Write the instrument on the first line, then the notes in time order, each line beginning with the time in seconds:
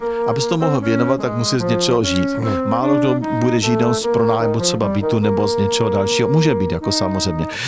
bassoon
0.00 A#3
0.59 C4
0.81 C#4
1.18 G#3
1.58 F3
2.01 C#4
2.42 C4
2.80 D4
3.20 D#4
3.61 A3
4.01 A#3
4.38 D#3
4.57 F3
4.81 G3
5.00 D#3
5.20 A#3
6.79 D#4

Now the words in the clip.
Aby se to mohl věnovat, tak musí z něčeho žít. No. Málo kdo bude žít jenom z pronájmu třeba bytu nebo z něčeho dalšího. Může být, jako samozřejmě.